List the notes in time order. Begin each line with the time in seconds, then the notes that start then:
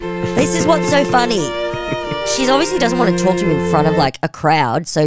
0.00 F3 F4 A4 C5
1.35 A#3 A#4 D5
1.71 D#5
2.04 D3 D5
2.19 A#2 G4
2.39 D#3 C5
2.73 F3 F4
3.42 F2 A4
3.72 D#4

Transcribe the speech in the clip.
This is what's so funny. She obviously doesn't want to talk to him in front of like a crowd, so